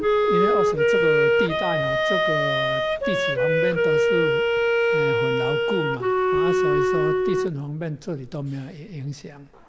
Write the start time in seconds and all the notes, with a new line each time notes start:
0.00 G#4
0.75 A#4
1.48 D#5
3.00 C#5
3.36 B4
3.74 A#4
5.99 F#4